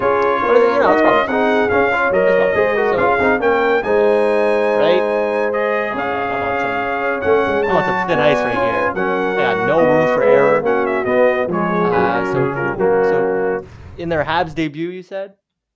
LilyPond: <<
  \new Staff \with { instrumentName = "trumpet" } { \time 4/4 \tempo 4 = 141 cis''2 dis''4 fis''4 | f''4 dis''2 f''4 | g''4 gis''2.~ | gis''4 dis''4 f''2~ |
f''4 fis''4 a''4 gis''4~ | gis''4 fis''2 dis''4 | e''4 fis''8 e''8 dis''4 cis''4 | b'8 ais'8 gis'8 ais'8 fis'2 | }
  \new Staff \with { instrumentName = "horn" } { \time 4/4 gis'4 ais'2 gis'4~ | gis'8 cis''4. c''8 ais'8 gis'4 | ais'4 c''2.~ | c''2 cis''2~ |
cis''2. d''4 | cis''8 b'8 ais'2 b'4~ | b'4 fis'2 gis'4~ | gis'8 fis'4 f'8 cis'2 | }
  \new Staff \with { instrumentName = "trombone" } { \time 4/4 f'2 fis'8 f'8 dis'4 | cis'8 f'8 ais'4 gis'8 fis'8 f'8 dis'8 | cis'4 dis'2.~ | dis'4 gis'2.~ |
gis'4 cis'4 fis'2 | f'4 cis'4 fis'2 | b4 cis'4 b4 gis4 | cis'2 ais2 | }
  \new Staff \with { instrumentName = "tuba" } { \time 4/4 cis'4 ais4 dis'8 cis'8 c'4 | cis'4 fis4 gis4 cis'8 c'8 | ais4 gis2.~ | gis2 cis'2~ |
cis'4 a8 gis8 fis4 b4 | cis'4 fis2 b4 | gis4 ais4 b4 f4 | fis4 cis4 fis2 | }
>>